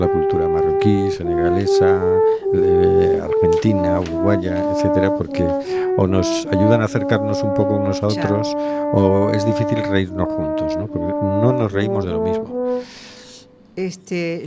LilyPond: \new Staff \with { instrumentName = "horn" } { \time 4/4 \tempo 4 = 149 g'2. f'4 | g'4 a'4 g'2 | a'4 d'4 e'4 d'4~ | d'4 cis'4 fis'4 e'4 |
d'4 cis'2. | d'1~ | d'4 dis'2 d'4~ | d'4 g4 a4 b4 | }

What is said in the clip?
la cultura marroquí, senegalesa, eh, argentina, uruguaya, etcétera, porque o nos ayudan a acercarnos un poco unos a Ya. otros o es difícil reírnos juntos, ¿no? Porque no nos reímos de lo mismo. Este,